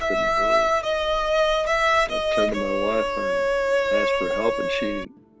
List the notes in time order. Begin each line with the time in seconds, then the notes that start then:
0.00 E5
0.82 D#5
1.66 E5
2.08 D#5
2.53 C#5